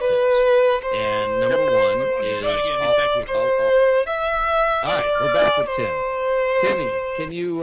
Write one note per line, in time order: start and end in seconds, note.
0.00 0.81 B4
0.81 2.42 C5
2.42 3.23 D5
3.27 4.06 C5
4.06 4.86 E5
4.86 5.66 D5
5.66 7.28 C5